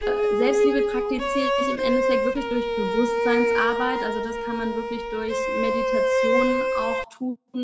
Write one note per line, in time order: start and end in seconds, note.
0.01 1.18 G#4
1.18 1.77 C#5
1.77 2.35 C5
2.35 5.28 A#4
5.28 7.04 C5